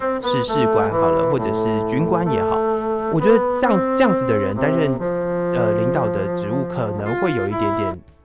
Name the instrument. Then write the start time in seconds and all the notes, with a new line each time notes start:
bassoon
0.00 C4
0.22 B3
0.48 A3
0.89 E3
1.36 A2
2.24 A3
3.19 B3
3.63 C4
4.55 C3
4.98 F3
7.04 F4
7.50 E4